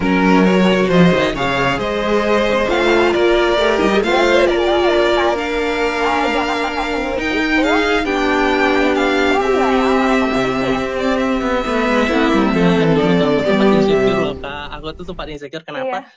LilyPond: <<
  \new Staff \with { instrumentName = "violin" } { \time 4/4 \tempo 4 = 134 ais'4 cis''4 dis''4 f''4 | dis''2 f''4 d''4~ | d''8 dis''8 f''4 d''2 | f''1 |
g''4 f''4 g''2 | f''4 e''2.~ | e''8 d''8 e''2.~ | e''4 d''2 e''4 | }
  \new Staff \with { instrumentName = "violin" } { \time 4/4 ais'2 c''4 cis''4 | c''2. ais'4~ | ais'4 c''4 ais'2~ | ais'1~ |
ais'4 gis'4 g'2~ | g'1~ | g'2 b'4 e'4 | a'2 g'2 | }
  \new Staff \with { instrumentName = "viola" } { \time 4/4 cis'4 fis'2 gis'4~ | gis'2 f'2 | g'4 f'2. | d'1 |
dis'2 d'2~ | d'4 c'2.~ | c'2 b4 c'4~ | c'2 b4 g4 | }
  \new Staff \with { instrumentName = "cello" } { \time 4/4 fis2 f8 dis8 cis4 | gis2 a4 ais4 | a8 g8 a4 ais2~ | ais1 |
dis'2 b2~ | b4 c'2 c4 | c'4. b8 a8 gis8 a8 g8 | f8 e8 f8 d8 g4 c4 | }
>>